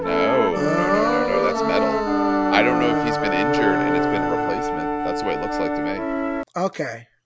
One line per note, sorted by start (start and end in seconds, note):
0.00 0.53 A3
0.00 0.50 C#4
0.00 0.51 E4
0.00 0.51 A4
0.51 1.03 F#3
0.51 1.28 D4
0.51 1.01 A4
0.51 1.51 D5
1.03 1.51 B3
1.03 1.28 F#4
1.28 1.53 D4
1.28 1.53 G4
1.51 2.02 A3
1.51 2.03 C#4
1.51 6.43 A4
1.51 2.01 E5
2.04 5.93 D4
2.04 3.05 D4
2.04 5.95 F#5
3.05 5.45 D3
5.47 5.96 D4
5.93 6.43 C#4
5.93 6.43 E4
5.93 6.43 E5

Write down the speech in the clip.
no, no, no, no, no, that's metal. I don't know if he's been injured and it's been a replacement. That's the way it looks like to me. Okay,